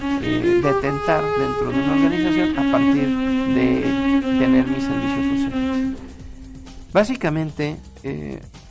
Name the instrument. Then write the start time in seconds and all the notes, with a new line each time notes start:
viola
0.00 C#4
0.22 D#4
0.42 F4
0.62 G4
0.85 G#4
1.70 C#4
2.10 D#4
2.54 C#4
2.96 C4
3.81 C#4
4.22 C4
4.66 C#4
5.51 C4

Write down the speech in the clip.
eh, detentar dentro de una organización a partir de tener mi servicio social. Básicamente eh,